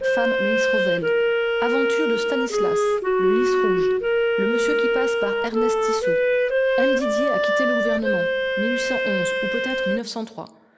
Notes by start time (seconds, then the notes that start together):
0.00 C5
1.01 A#4
2.50 G#4
3.01 F#4
4.00 A#4
5.51 A4
6.01 B4
6.50 C5
7.00 D5
8.02 C5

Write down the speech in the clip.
femme Ménisrovel. Aventure de Stanislas. Le lys rouge. Le monsieur qui passe par Ernest Tissot. M. Didier a quitté le gouvernement. 1811 ou peut-être 1903.